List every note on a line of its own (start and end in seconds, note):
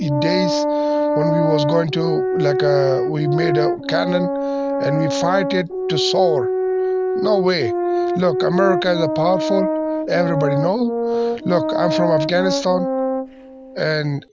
0.00 1.88 D4
1.88 3.14 F#4
3.15 3.78 F4
3.78 5.67 C#4
5.70 7.58 F#4
7.58 8.21 F4
8.24 8.52 F#4
8.52 8.83 F4
8.83 10.08 D#4
10.08 10.71 C#4
10.76 11.39 A#3
11.39 12.31 D#4
12.31 12.63 C#4
12.64 13.27 C4